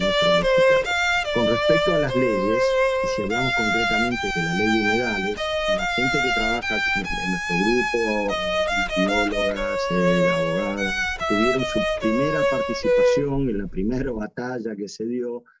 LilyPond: \new Staff \with { instrumentName = "violin" } { \time 4/4 \tempo 4 = 145 d''4 c''4 f''4 d''4~ | d''4 c''2. | f''2 g''2~ | g''4 dis''4 f''2 |
g''4 gis''2. | dis''4 f''8 dis''8 f''8 dis''8 cis''4~ | cis''2 fis''4 e''4 | dis''4 cis''2 b'4 | }